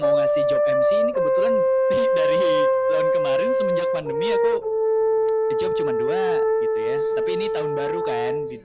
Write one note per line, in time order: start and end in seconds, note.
0.00 1.14 D5
1.14 4.03 C5
4.05 4.62 A#4
4.62 8.64 A4